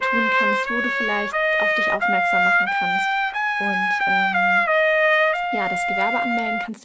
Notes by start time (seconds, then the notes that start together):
0.00 C5
0.65 C#5
1.32 D#5
2.00 F5
2.66 G5
3.33 G#5
4.00 G5
4.34 F5
4.67 D#5
5.33 F5